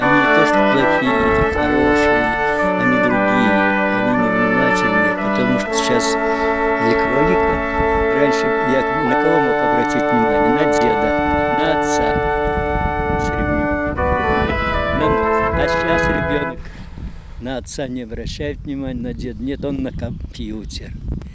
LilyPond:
<<
  \new Staff \with { instrumentName = "trumpet" } { \time 4/4 \tempo 4 = 116 d''4 e''2 fis''4~ | fis''4 d''4 b'2 | d''2 e''2~ | e''1~ |
e''4. fis''2~ fis''8~ | fis''1~ | fis''2. d''4 | e''8 d''8 c''4 b'2 | }
  \new Staff \with { instrumentName = "oboe" } { \time 4/4 fis'4 b'8 g'8 a'2~ | a'2 g'2 | a'2 b'4 a'4~ | a'1~ |
a'1~ | a'1~ | a'2. b'4~ | b'4. a'8 gis'2 | }
  \new Staff \with { instrumentName = "trombone" } { \time 4/4 d'2 cis'4 d'4~ | d'1~ | d'2. cis'4~ | cis'1~ |
cis'4. d'2~ d'8~ | d'1~ | d'2. fis'4 | e'1 | }
  \new Staff \with { instrumentName = "bassoon" } { \time 4/4 b8 a8 g8 e8 a4 d4~ | d4 fis4 g2 | fis2 g4 a4~ | a1~ |
a4. d2~ d8~ | d1~ | d2 d'4 b8 a8 | gis4 a4 e2 | }
>>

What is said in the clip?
Они не то, что плохие или хорошие, они другие. Они невнимательнее, потому что сейчас электроника. Раньше я на кого мог обратить внимание? На деда, на отца с ремнем, на мать. А сейчас ребенок на отца не обращает внимания, на деда нет, он на компьютер.